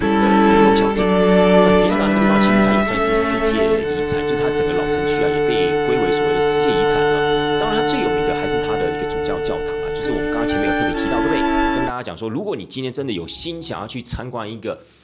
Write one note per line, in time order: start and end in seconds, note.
0.00 0.96 G3
0.00 0.93 C#4
0.00 0.93 E4
0.00 0.96 A4
0.93 1.91 F#3
0.93 2.85 D4
0.93 1.89 A4
0.93 1.89 D5
1.89 2.86 G3
1.89 2.84 B4
1.89 3.80 E5
2.86 3.81 A3
2.86 3.81 C#4
2.86 11.90 A4
3.81 10.02 D3
3.81 10.95 D4
3.81 10.47 F#5
10.03 10.94 D4
10.47 10.94 G5
10.94 11.89 C#4
10.94 11.90 E4
10.94 11.89 A5